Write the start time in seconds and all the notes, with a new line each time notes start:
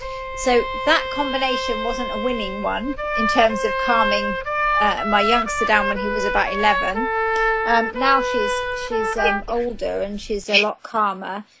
0.00 C5
2.97 D5
3.48 C5
4.44 D5
4.97 E5
5.45 D5
5.71 C5
5.94 B4
6.44 C#5
6.94 A4
7.94 B4
8.90 A4
9.16 G4